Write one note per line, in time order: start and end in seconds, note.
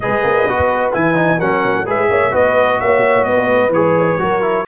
0.00 0.23 G#3
0.00 0.48 G#4
0.00 1.37 B4
0.00 0.91 D#5
0.23 0.46 A#3
0.46 0.93 B3
0.46 0.93 F#4
0.93 1.40 E3
0.93 1.14 E4
0.93 1.40 G#5
1.14 1.37 D#4
1.37 1.86 F#3
1.37 1.86 C#4
1.37 1.84 A#4
1.37 1.86 F#5
1.85 2.09 G#3
1.85 2.31 G#4
1.85 2.09 B4
1.85 2.35 E5
2.09 2.33 A#3
2.09 2.31 C#5
2.31 2.80 B3
2.31 3.70 F#4
2.31 2.78 B4
2.31 2.80 D#5
2.80 3.25 A#3
2.80 3.28 C#5
2.80 3.24 E5
3.24 3.69 B3
3.24 4.21 B4
3.24 3.70 D#5
3.69 4.16 E3
3.69 4.18 G#4
3.69 4.65 C#5
4.18 4.65 F#3
4.18 4.41 F#4
4.18 4.65 A#4
4.41 4.65 E4